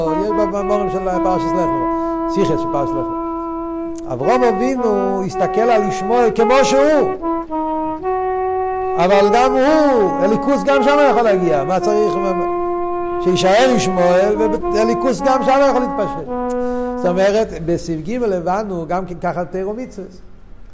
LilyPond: \new Staff \with { instrumentName = "saxophone" } { \time 4/4 \tempo 4 = 111 dis'8 e'8 fis'4 e'2~ | e'2.~ e'8. fis'16~ | fis'8. b4 fis'2 gis'16~ | gis'8. fis'8 e'8 dis'4 fis'4~ fis'16~ |
fis'8. gis'4 cis'2 gis'16~ | gis'8. fis'4 f'2~ f'16~ | f'4 fis'4. dis'8 f'4 | cis'2 b2 | }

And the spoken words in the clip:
יש במורים של פרשת לך לך, סיכס של פרשת לך לך. אברום אבינו הסתכל על ישמואל כמו שהוא. אבל גם הוא, הליכוס גם שם יכול להגיע, מה צריך, שיישאר ישמואל, והליכוס גם שם יכול להתפשט. זאת אומרת, בסעיף ג' הבנו גם כן ככה תירו מצווה.